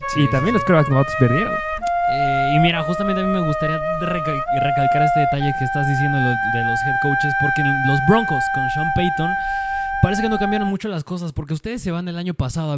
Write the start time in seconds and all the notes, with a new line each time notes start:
0.01 C#5
0.90 D#5
1.81 F5
2.72 D#5
4.46 F5
5.38 G5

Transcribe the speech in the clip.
y también los quarterbacks novatos perdieron. Eh, y mira, justamente a mí me gustaría recal- recalcar este detalle que estás diciendo de los, de los head coaches, porque los Broncos con Sean Payton parece que no cambiaron mucho las cosas, porque ustedes se van el año pasado a